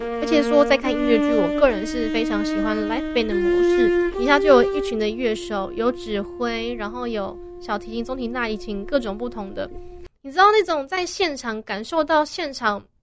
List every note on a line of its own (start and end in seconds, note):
0.00 0.82 A#3
0.83 1.65 D4
1.68 3.30 D#4
3.30 4.12 F4
4.13 4.94 G4
4.94 10.06 F4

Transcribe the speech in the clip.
而且说在看音乐剧，我个人是非常喜欢 Live Band 的模式，底下就有一群的乐手，有指挥，然后有小提琴、中提、大提琴，各种不同的。你知道那种在现场感受到现场